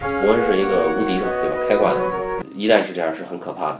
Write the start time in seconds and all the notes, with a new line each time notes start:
0.00 C#4 G#4 C#5 F5
0.32 B3
0.58 A#3 F#4 F#5
1.20 B3 D#5
1.54 B4
1.80 F#3 C#5
2.11 A#4